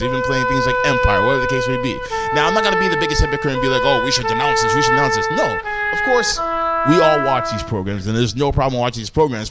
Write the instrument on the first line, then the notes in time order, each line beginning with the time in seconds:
oboe
0.00 B4
2.10 A4
3.53 B4
4.23 A4
5.63 G#4
6.36 E4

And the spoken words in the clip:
They've been playing things like Empire, whatever the case may be. Now, I'm not going to be the biggest hypocrite and be like, oh, we should denounce this. We should denounce this. No, of course, we all watch these programs, and there's no problem watching these programs.